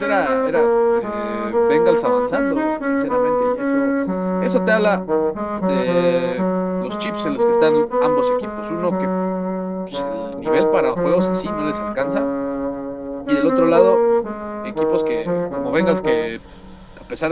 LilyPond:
\new Staff \with { instrumentName = "bassoon" } { \time 4/4 \tempo 4 = 118 cis'8 c'8 ais4 gis4 ais4 | b8 cis'8 dis'8 cis'8 b4 cis'4 | fis2 dis8 gis8 fis8 f8~ | f8 fis4 gis4 ais4 b8~ |
b8 gis4 fis2 cis8~ | cis8 dis4 f8 fis8 gis4 cis8~ | cis2 cis'8 c'8 ais4 | gis4 dis4 f8 cis8 fis8 dis8 | }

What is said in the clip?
era, era eh, Bengals avanzando, sinceramente, y eso, eso te habla de los chips en los que están ambos equipos. Uno que pues, el nivel para juegos así no les alcanza, y del otro lado, equipos que, como Bengals, que a pesar